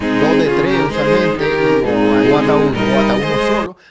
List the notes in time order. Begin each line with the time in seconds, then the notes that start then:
0.00 G#3 C4 D#4 G#4
0.45 C#3 C#4 F4
0.68 G4 A#4
0.88 G#3 D#4 G#4 C5
1.37 D#3 G4 A#4
1.60 C#4
1.83 G#2 C4 D#4 G#4
2.26 G#3
2.72 G3 D#4 A#4 D#5
3.21 G#3 G#4 C5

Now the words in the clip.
Dos de tres usualmente. Y, o, hay O hasta uno- uno. O hasta uno solo.